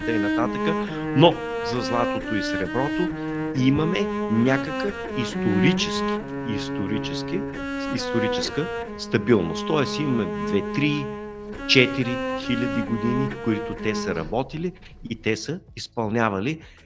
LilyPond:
\new Staff \with { instrumentName = "cello" } { \time 4/4 \tempo 4 = 135 dis'4 gis4 dis4 ais4 | c'4 d'4 dis'4 dis4 | gis2 cis'8 c'8 ais8 gis8 | fis4 gis4 cis2~ |
cis4 cis'4 b4 ais4 | gis1~ | gis2 cis'4 c'4 | cis'4 gis4 ais4 gis4 | }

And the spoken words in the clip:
т.н. но за златото и среброто имаме някакъв исторически, исторически, историческа стабилност. Тоест имаме 2-3 4 хиляди години, които те са работили и те са изпълнявали